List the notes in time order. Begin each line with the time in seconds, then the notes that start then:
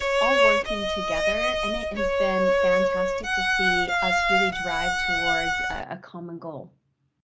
0.00 C#5
0.65 D#5
1.96 C#5
3.23 F#5
3.88 F5
4.52 F#5